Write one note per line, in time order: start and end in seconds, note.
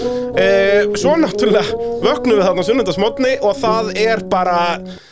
0.00 0.33 B3
0.33 0.65 A#3
0.65 0.98 G#3
1.01 1.32 F#3
1.32 1.65 G#3
1.67 2.00 A#3
2.01 2.30 B3
2.30 3.61 C#4
3.64 4.96 F#3